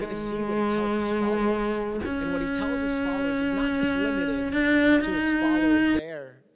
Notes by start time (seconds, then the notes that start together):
0.00 G#3
2.05 C#4
4.52 D4
5.00 D#4